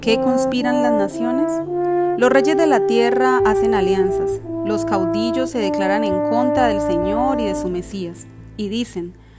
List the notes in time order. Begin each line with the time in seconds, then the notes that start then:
0.00 C4
0.55 D4
1.10 E4
1.65 F4
2.19 G4
4.43 E4
5.52 D4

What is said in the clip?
qué conspiran las naciones? Los reyes de la tierra hacen alianzas, los caudillos se declaran en contra del Señor y de su Mesías, y dicen,